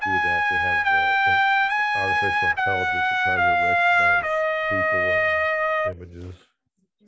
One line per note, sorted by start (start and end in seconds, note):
0.00 0.85 G#5
0.85 1.69 G5
1.69 2.54 G#5
2.56 3.37 F#5
3.37 4.22 F5
4.22 5.91 D#5